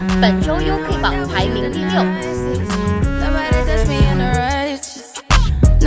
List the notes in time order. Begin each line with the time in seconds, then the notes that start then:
0.00 F#3
0.42 D#3
0.88 C#3
1.27 B2
1.74 F#3
2.15 B2
2.62 G#3
3.03 C#4
3.45 B3
3.66 A3
3.86 G#3
4.07 F#3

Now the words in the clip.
本周 UK 榜排名第六。Nobody touch me in a righteous.